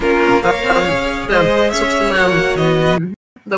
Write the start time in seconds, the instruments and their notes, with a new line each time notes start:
0.00 cello A#3, viola C#4, violin F4 A#4
0.41 viola A#4, violin C#5 F5
0.63 cello C4
0.85 cello C#4, viola G#4
1.29 cello G#3, violin C5 D#5
1.70 cello C#4, violin C#5 E5
2.14 cello A#3, viola F#4, violin F#5
2.56 cello B3, violin D#5
2.81 violin B4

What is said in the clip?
А, да, собственно, да,